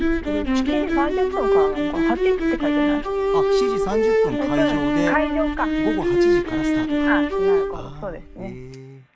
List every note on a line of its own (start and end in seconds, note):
0.00 0.21 E4
0.25 0.45 D4
0.45 0.65 C4
0.65 0.87 D4
0.88 1.09 E4
1.09 1.30 F#4
1.31 1.74 G4
1.74 1.94 D4
1.94 2.16 E4
2.16 2.37 F#4
2.39 2.59 E4
2.59 3.01 D4
3.03 3.89 G4
3.90 4.30 A4
4.30 5.57 D4
5.57 5.99 D#4
6.02 6.45 F4
6.45 6.87 D#4
6.87 7.30 D4
7.30 7.73 G4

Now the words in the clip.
これチケット。7時30分からなのかな8時って書いてない？あ7時30分会場で会場か。午後8時からスタートか。あなるほど。そうですへねー。